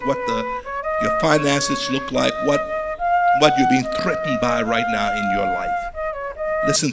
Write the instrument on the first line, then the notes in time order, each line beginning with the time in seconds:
flute
0.00 B4
0.64 C#5
0.82 D#5
1.28 C#5
2.13 D#5
2.98 F5
3.38 F#5
3.81 D#5
4.65 F5
5.93 D#5
6.12 C#5
6.36 D#5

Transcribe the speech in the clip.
what the, your finances look like, what, what you're being threatened by right now in your life. Listen